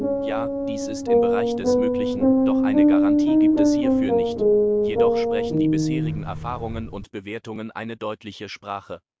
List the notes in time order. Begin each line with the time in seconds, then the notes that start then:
0.00 C#4
1.06 A#3
1.64 B3
2.20 C4
2.73 D4
3.26 D#4
3.56 D4
3.82 C4
4.08 A#3
4.38 G#3
4.95 A#3
5.50 D#3